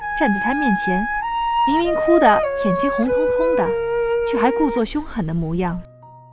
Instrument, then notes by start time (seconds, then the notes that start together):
flute
0.00 G#5
1.21 A#5
1.84 D#5
2.43 C#5
3.06 B4
3.64 A#4